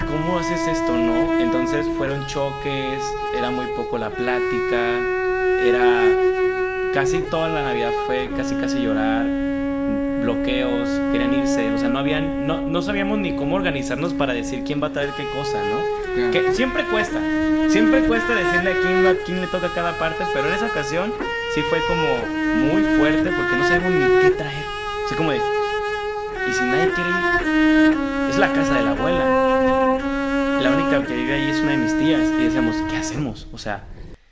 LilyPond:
\new Staff \with { instrumentName = "cello" } { \time 4/4 \tempo 4 = 58 e'2 gis'2 | fis'2. gis'4 | cis'1~ | cis'2~ cis'8 gis'4 fis'8 |
f'8 dis'4 f'8 fis'8 gis'4.~ | gis'8 ais'4 dis'4 f'8 fis'8 gis'8~ | gis'4. fis'8 f'8 dis'8 cis'4 | c'4 cis'4 dis'2 | }